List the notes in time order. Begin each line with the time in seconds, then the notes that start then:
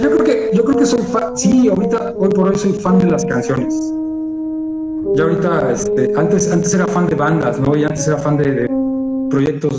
0.00 A3
0.71 A#3
1.07 B3
1.41 C4
1.79 A#3
2.13 G#3
2.88 A#3
3.58 D#4
5.04 G3
5.78 G#3
7.96 C#4
8.67 C4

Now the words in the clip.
yo creo que, yo creo que soy fan, sí, ahorita, hoy por hoy soy fan de las canciones. Ya ahorita, este, antes, antes era fan de bandas, ¿no? Y antes era fan de, de proyectos